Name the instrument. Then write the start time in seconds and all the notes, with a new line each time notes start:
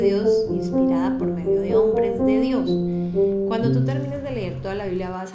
tuba
0.00 G3
0.22 A3
0.48 F3
0.72 C4
1.19 F3
1.45 G3
1.69 A3
1.93 A#3
2.18 C4
2.66 F3
3.14 G3
3.62 C3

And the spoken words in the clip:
Dios inspirada por medio de hombres de Dios. Cuando tú termines de leer toda la Biblia vas